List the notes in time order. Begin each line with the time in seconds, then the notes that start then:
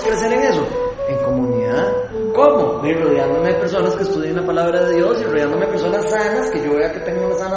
0.01 A4
0.70 B4
0.95 C#5
1.38 B4
2.11 A4
2.83 B4
3.73 A4
3.95 G4
4.18 F#4
4.67 B4
5.11 A4
6.98 B4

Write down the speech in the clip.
crecer en eso? En comunidad. ¿Cómo? De rodeándome de personas que estudien la palabra de Dios y rodeándome de personas sanas, que yo vea que tengan una sana